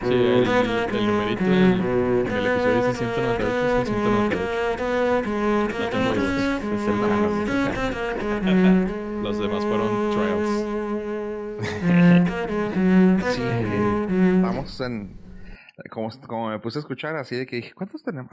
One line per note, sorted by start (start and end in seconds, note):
0.01 0.45 B2
0.45 0.65 B3
0.65 0.88 A#3
0.90 1.36 G#3
1.39 1.79 F#3
1.79 2.25 B2
2.30 2.95 B3
2.95 3.40 A#3
3.42 3.86 B3
3.86 4.31 G#3
4.33 4.78 A#3
4.78 5.23 B3
5.24 5.70 G#3
5.70 5.92 A#3
5.92 6.14 C4
6.15 6.60 C#4
6.61 7.47 G#3
7.47 7.69 C#4
7.75 7.92 C4
7.92 8.15 A#3
8.20 8.41 G#3
8.41 8.87 F#3
8.87 11.81 G#3
11.81 12.26 F3
12.28 12.48 A#3
12.48 12.71 G#3
12.75 13.20 F#3
13.21 13.37 B3
13.37 13.59 A#3
13.64 14.08 G#3
14.08 14.53 F#3